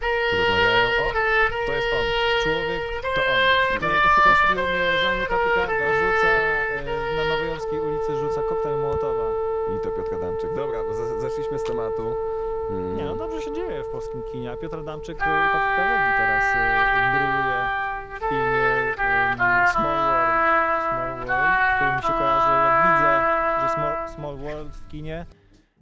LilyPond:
\new Staff \with { instrumentName = "oboe" } { \time 4/4 \tempo 4 = 79 ais'4. a'8 ais'2 | c''4 d''4 c''4 ais'8 a'8~ | a'4 ais'4 a'2~ | a'1~ |
a'1 | g'1 | a'4 g'8 f'8 e'2 | fis'4 e'2. | }